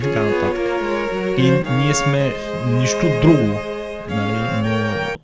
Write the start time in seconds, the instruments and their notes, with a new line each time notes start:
0.00 cello C#4, viola F4, violin G#4 C#5
0.29 cello B3
0.55 cello A#3, violin A#4
0.79 cello G#3
1.08 cello F#3, viola F#4
1.36 cello F3, violin C5
1.60 cello D#3, viola G#4, violin C#5 F5
1.92 cello C#3
2.17 cello G#3, violin C5 D#5
4.07 cello C#4, violin C#5 F5
4.37 cello C4
4.63 cello A#3, viola A#4, violin G5